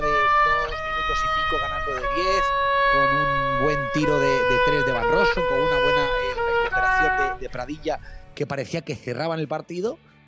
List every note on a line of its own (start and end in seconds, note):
0.00 0.67 D5
0.70 2.01 D#5
2.01 4.01 C#5
4.01 5.00 B4
5.00 5.34 A#4
5.35 6.35 B4
6.35 6.68 A#4
6.71 7.38 F#4